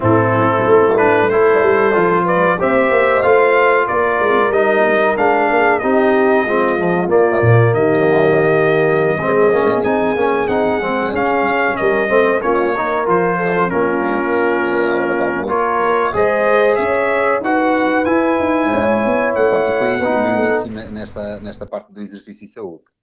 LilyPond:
<<
  \new Staff \with { instrumentName = "trumpet" } { \time 4/4 \tempo 4 = 93 a'4. b'8 c''4. d''8 | e''4 f''4 d''4 dis''4 | f''4 dis''2 d''4 | dis''2.~ dis''16 gis''8.~ |
gis''16 fis''4 f''4 dis''4 cis''8.~ | cis''16 c''4 ais'2~ ais'8. | cis''4 dis''4 e''4 fis''4 | gis''2 fis''2 | }
  \new Staff \with { instrumentName = "horn" } { \time 4/4 e'2 a'4. b'8 | c''2 ais'2~ | ais'8 gis'8 g'4 f'2 | g'2~ g'16 gis'4.~ gis'16~ |
gis'2~ gis'16 ais'8 c''8 f'8 ais'16~ | ais'8. a'8 f'2~ f'8. | ais'4 c''4 cis''4 b'4~ | b'4 cis''2 b'8 a'8 | }
  \new Staff \with { instrumentName = "trombone" } { \time 4/4 c'4. d'8 e'4 f'4 | g'4 f'2 dis'4 | d'4 dis'4 c'8 f8 ais4~ | ais2~ ais16 c'8 cis'8 dis'8 cis'16~ |
cis'16 dis'8 c'8 cis'4. c'8 cis'8 dis'16~ | dis'16 f'4 cis'2~ cis'8. | f'4 gis'2 fis'4 | e'2. dis'4 | }
  \new Staff \with { instrumentName = "tuba" } { \time 4/4 a,4 a4. g8 f4 | c'8 ais8 a4 ais8 gis8 g4 | gis8 ais8 c'4 gis4 ais8 ais,8 | dis2~ dis16 gis8 ais8 c'8 ais16~ |
ais16 c'8 gis8 cis'4 g8 a8 ais8.~ | ais16 f4 ais2~ ais8.~ | ais4 gis4 cis'4 dis'4 | e'8 dis'8 cis'8 b8 a4 b4 | }
>>